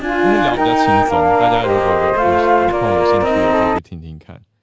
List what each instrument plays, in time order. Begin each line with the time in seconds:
0.00 cello D4, flute F4 G#5, saxophone F4
0.55 saxophone D#4, cello D#4, flute A#4 G5
1.06 cello A#3, saxophone D4, flute F5
1.61 saxophone G4, flute C5 D#5
2.14 cello A3, saxophone F4, flute F5
2.71 cello A#3, flute A#4 D5
3.21 cello C4, saxophone D#4, flute D#5
3.52 flute A4